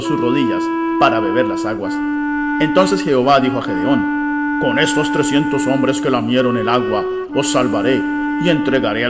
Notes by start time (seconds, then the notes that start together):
0.00 E4
1.80 D4
3.17 C#4
3.63 D4
6.35 F#4
7.28 D4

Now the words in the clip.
sus rodillas para beber las aguas. Entonces Jehová dijo a Gedeón, con estos trescientos hombres que lamieron el agua, os salvaré y entregaré a